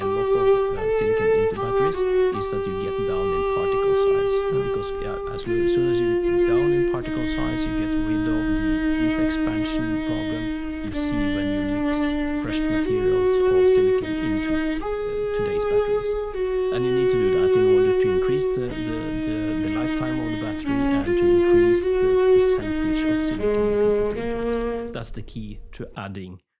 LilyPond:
\new Staff \with { instrumentName = "viola" } { \time 4/4 \tempo 4 = 77 g'4 a'4 g'8 fis'8 g'4~ | g'2. f'4~ | f'4 dis'2.~ | dis'2 d'2 |
dis'8 fis'4. dis'4 gis'4~ | gis'4 fis'2. | dis'2~ dis'8 cis'8 f'4 | fis'4 dis'4 gis4 ais4 | }